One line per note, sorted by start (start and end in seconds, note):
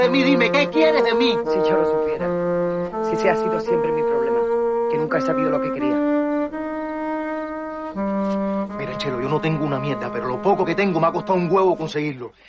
0.00 0.72 F3
0.72 1.44 A#3
1.44 2.16 D#3
2.18 2.90 F3
2.91 3.63 A3
3.65 5.08 A#3
5.08 5.77 C4
5.77 6.50 D4
6.51 7.95 D#4
7.95 8.67 G3
8.67 11.92 G#3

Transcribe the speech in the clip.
de mí? Dime, ¿qué quieres de mí? Si yo lo supiera. Si ese ha sido siempre mi problema. Que nunca he sabido lo que quería. Mira, Chelo, yo no tengo una mierda, pero lo poco que tengo me ha costado un huevo conseguirlo.